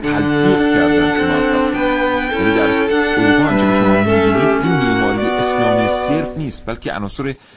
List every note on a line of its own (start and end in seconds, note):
0.00 0.57 D3
0.00 2.31 D4
0.00 1.74 A4
0.00 1.73 F#5
0.57 1.15 D4
1.17 1.73 C4
1.73 2.30 B3
1.73 2.30 B4
1.73 2.88 G5
2.30 2.90 C#4
2.30 2.89 E4
2.30 3.45 A4
2.89 4.03 D4
2.89 3.48 D4
2.89 3.44 F#5
3.44 4.04 G3
3.44 4.05 B4
3.44 4.59 E5
4.03 4.62 A3
4.03 5.18 C#4
4.03 4.33 A4
4.33 4.62 G4
4.63 5.20 A#3
4.63 6.36 F#4
4.63 5.16 F#5
5.16 6.34 B3
5.16 6.35 B3
5.16 6.32 D5